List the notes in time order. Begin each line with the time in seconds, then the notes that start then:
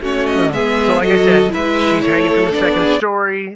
0.00 A3 C#4 F#4 C#5
0.26 D#5
0.51 G#3 B3 G#4 E5
0.99 F#3 F#4 A4 D#5
1.48 E4 B4 E5
1.56 G#3
2.01 A3 A4 C#5
2.50 B3 D4 D5
2.76 G#4